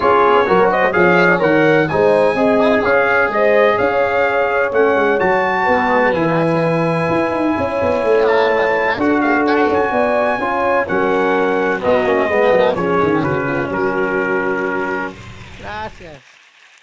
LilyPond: <<
  \new Staff \with { instrumentName = "trumpet" } { \time 4/4 \tempo 4 = 127 cis''4. dis''8 f''4 fis''4 | gis''2 f''4 dis''4 | f''2 fis''4 a''4~ | a''4 gis''2.~ |
gis''4. a''4. fis''8 f''8 | fis''8 gis''2~ gis''8 fis''4~ | fis''4 dis''2 cis''4 | b'4 ais'2. | }
  \new Staff \with { instrumentName = "horn" } { \time 4/4 gis'4 ais'8 c''8 cis''2 | c''4 dis''4 cis''4 c''4 | cis''1 | b'1 |
cis''2. a'8 gis'16 a'16~ | a'4 d''4 cis''4 ais'4~ | ais'4 fis'4 b'8 ais'8 gis'4 | fis'8 f'8 fis'2. | }
  \new Staff \with { instrumentName = "trombone" } { \time 4/4 f'4 fis'4 gis'4 ais'4 | dis'4 gis'2.~ | gis'2 cis'4 fis'4~ | fis'4 e'2.~ |
e'2. fis'4~ | fis'2 f'4 cis'4~ | cis'4 b8 cis'8 b4 cis'4~ | cis'1 | }
  \new Staff \with { instrumentName = "tuba" } { \time 4/4 cis'4 fis4 f4 dis4 | gis4 c'4 cis'4 gis4 | cis'2 a8 gis8 fis4 | b4 e2 e'8 dis'8 |
cis'8 b8 a2 d'4~ | d'8 cis'8 b4 cis'4 fis4~ | fis4 b8 ais8 gis8 fis8 f8 dis8 | cis4 fis2. | }
>>